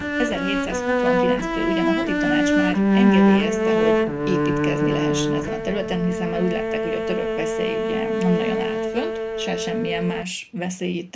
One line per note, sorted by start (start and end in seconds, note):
0.00 0.32 D4
0.34 0.68 C#4
0.70 1.38 B3
1.40 2.06 E4
2.06 2.73 D4
2.73 3.40 G3
3.40 4.07 A3
4.07 5.43 D3
5.45 10.22 A3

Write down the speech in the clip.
1769-től ugyan a haditanács már engedélyezte, hogy építkezni lehessen ezen a területen, hiszen már úgy látták, hogy a török veszély ugye nem nagyon állt fönt, se semmilyen más veszély itt